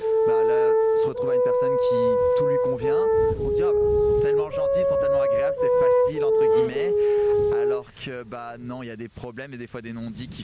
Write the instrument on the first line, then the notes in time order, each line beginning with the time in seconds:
horn
0.00 A4
1.14 B4
2.80 A4
3.36 G#4
4.49 C#5
5.56 B4
6.14 A4
6.71 G#4